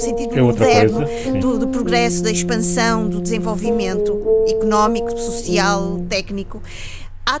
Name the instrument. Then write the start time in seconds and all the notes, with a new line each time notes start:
tuba
0.00 A#3
0.62 A3
0.93 A#3
1.24 C4
1.83 F3
3.64 A#3
3.91 G#3
4.23 A3
4.83 A#3
5.47 F3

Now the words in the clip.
sentido é moderno, do, do progresso, da expansão, do desenvolvimento económico, social, técnico há